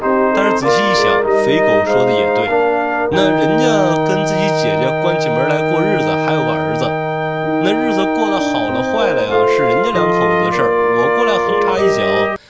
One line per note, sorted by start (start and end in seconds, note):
0.00 0.62 C4
0.00 0.62 D#4
0.00 0.31 G4
0.00 0.61 C5
0.31 0.61 A4
0.61 0.93 A#3
0.61 1.23 F4
0.61 1.86 A#4
0.61 1.23 D5
0.96 1.24 G#3
1.23 1.84 G3
1.23 2.46 D#4
1.23 1.86 D#5
1.84 2.46 G#3
1.84 2.48 C5
1.84 3.10 F5
2.48 3.10 A#3
2.48 3.11 D4
2.48 8.67 A#4
3.11 7.43 D#3
3.11 9.30 D#4
3.11 9.30 G5
7.43 8.36 D#4
8.37 8.68 D4
8.68 8.97 C4
8.68 9.91 C5
8.97 9.28 A#3
9.29 9.91 A3
9.29 11.77 F4
9.29 9.92 F5
9.91 10.53 F3
9.91 10.50 A4
9.91 10.51 D#5
10.50 11.45 A#3
10.50 12.36 A#4
10.50 11.74 D5
11.45 11.76 G#3
11.75 12.36 G3
11.75 12.36 G4
11.75 12.36 D#5